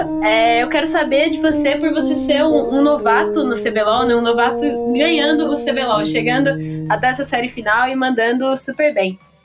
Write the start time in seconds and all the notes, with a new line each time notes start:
0.00 D#4
1.49 D4
1.98 C4
2.49 A#3
2.97 G#3
3.96 A#3
5.92 D#3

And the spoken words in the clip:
é, eu quero saber de você por você ser um, um novato no CBLOL, né? um novato ganhando o CBLOL, chegando até essa série final e mandando super bem.